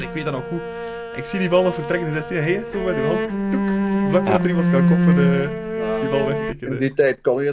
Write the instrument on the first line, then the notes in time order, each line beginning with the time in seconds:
cello
0.00 A#3
2.74 A3
3.28 G3
4.35 F3
5.44 A3